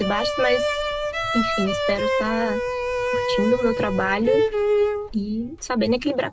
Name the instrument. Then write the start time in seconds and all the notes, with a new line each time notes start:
violin
0.00 D5
1.12 E5
1.66 D5
1.97 C5
2.24 B4
4.24 A4
4.51 G#4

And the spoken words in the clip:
e baixos, mas, enfim, espero estar tá curtindo o meu trabalho e sabendo equilibrar